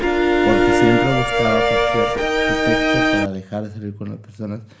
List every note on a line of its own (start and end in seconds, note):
0.00 1.06 D4
0.00 1.08 F4
0.00 1.08 A#4
0.00 2.17 F5
1.06 2.15 A#3
1.06 3.26 A#4
1.06 2.17 D5
2.17 3.26 D#4
2.17 3.26 D#5
2.17 3.26 G5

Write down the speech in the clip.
porque siempre buscaba cualquier pretexto para dejar de salir con las personas